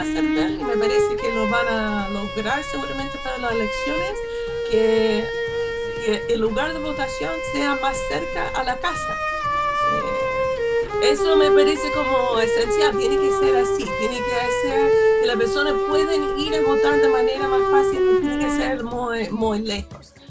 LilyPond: \new Staff \with { instrumentName = "viola" } { \time 4/4 \tempo 4 = 102 dis'4 gis'4 c''4 cis''4~ | cis''2 c''4 ais'4~ | ais'2. c''4~ | c''2. dis''4 |
d''4 c''4 ais'8 gis'8 g'4 | c''4 ais'8 gis'8 g'4. c''8 | b'4 a'4 g'2 | a'4. g'4 fis'8 d'4 | }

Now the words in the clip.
hacer ver y me parece que lo van a lograr seguramente para las elecciones, que, el lugar de votación sea más cerca a la casa. Eh, eso me parece como esencial, tiene que ser así, tiene que ser que las personas pueden ir a votar de manera más fácil, no tiene que ser muy, muy lejos